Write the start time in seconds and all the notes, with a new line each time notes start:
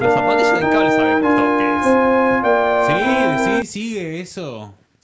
0.00 A#3 D4 A#4 F5
0.60 D#4 G5
1.21 D4 F4 G#5
1.81 C4 C5
2.41 A#3 D5 G5
3.01 C4 E4 C5
3.36 A#4